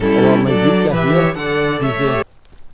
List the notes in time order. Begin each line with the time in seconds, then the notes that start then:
0.00 G3 C#4 E4 A4
0.45 F#3 D4 A4 D5
0.89 E3 G4 B4 E5
1.12 C#5
1.34 D3 A4 D5 F#5
1.81 A3 C#5 E5
2.06 G4